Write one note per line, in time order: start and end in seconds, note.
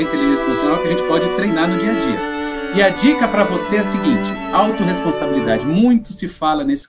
0.00 0.74 E4
0.00 0.73 G4
0.00 1.43 B4
0.00 0.71 E5
0.71 1.45 B3
0.71 1.45 F#4
0.71 1.43 D5
1.43 2.17 C#4
1.43 2.17 E4
1.43 2.87 A4
1.43 2.16 E5
2.16 4.34 D4
2.16 2.54 D4
2.16 3.61 F#5
2.54 2.90 C#4
2.91 3.28 B3
2.91 4.34 B4
3.28 3.64 A3
3.63 4.35 G3
3.63 4.71 E5
4.34 5.08 A3
4.34 5.06 C#4
4.34 5.78 A4
4.73 5.81 D5
5.06 5.82 D3
5.06 5.79 F#4